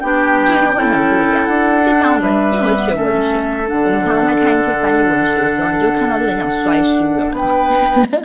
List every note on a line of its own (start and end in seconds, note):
0.00 0.75 B3
0.00 0.75 D4
0.00 0.75 G4
0.00 1.45 G5
0.75 1.48 C#4
0.75 1.84 E4
0.75 2.22 A4
1.45 2.20 D4
1.45 2.18 F#5
1.84 2.57 D4
2.20 2.93 G3
2.20 2.95 B4
2.20 3.68 E5
2.57 2.75 C#4
2.75 2.92 B3
2.92 3.70 A3
2.92 3.66 C#4
2.92 7.35 A4
3.66 6.62 D3
3.66 8.05 D4
3.66 7.34 F#5
6.62 7.32 D4
7.32 8.05 B3
7.32 8.05 B4
7.32 8.05 G5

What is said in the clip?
就又会啊很不一样。所以常常我们因为我是学文学嘛，我们常常在嗯看一些翻译文学的时候，你就看到就很想摔书，有没有？